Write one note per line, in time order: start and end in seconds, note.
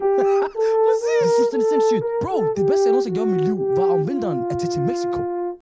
0.00 0.50 G4
0.55 1.00 A4
1.00 1.51 A#4
1.51 2.01 A4
2.01 2.26 A#4
2.30 2.55 A4
2.55 3.05 G4
3.05 3.55 F#4
3.56 4.04 G4
4.04 5.57 F4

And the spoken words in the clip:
Præcis. Det er fuldstændig sindssygt. Bro, det bedste, jeg nogensinde gjorde i mit liv, var om vinteren at tage til Mexico.